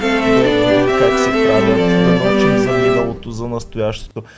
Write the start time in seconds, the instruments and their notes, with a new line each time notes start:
0.00 cello A3, viola C4, violin A4 F5
0.21 violin E5
0.43 cello B3, viola D4, violin D5
0.68 violin G4
0.86 viola C4, cello C4, violin E5
1.11 cello B3
1.33 cello A3, violin A4
1.55 cello G3
1.77 cello F3, violin D5
2.20 cello G3, viola B3, violin G4
2.66 cello C3, viola G3, violin E5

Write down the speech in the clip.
да видим как се правят, да научим за миналото, за настоящето.